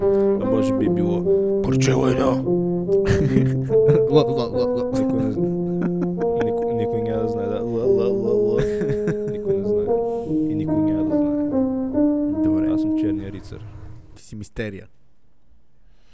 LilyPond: \new Staff \with { instrumentName = "tuba" } { \time 4/4 \tempo 4 = 146 g4 c'4 f4 g4 | c4 c'4 f4 g4 | c4 a4 ais4 b4 | c'4 f2 ais4~ |
ais2. g4 | gis2. g8 gis8 | ais4 dis4 dis'4 d'4 | c'4 d'4 dis'2 | }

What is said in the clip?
А може би било... Парчело едно! Никой не... Никой, никой няма да знае. Да. Ла, ла, ла, ла. Никой не знае. И никой няма да знае. Добре. Аз съм черния рицар. Ти си мистерия.